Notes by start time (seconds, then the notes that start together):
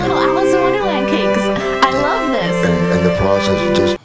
0.00 C3 E4 G4 C5
0.77 G3 G4 B4 D5
1.58 C4 C5 E5
2.36 F3 A4 D5
3.16 G3 G4 B4
3.59 F4